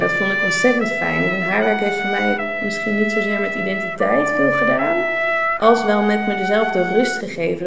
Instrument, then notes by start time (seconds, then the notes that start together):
trumpet
0.00 D5
0.80 E5
1.60 F#5
2.38 E5
3.99 D5
4.78 E5
5.62 F#5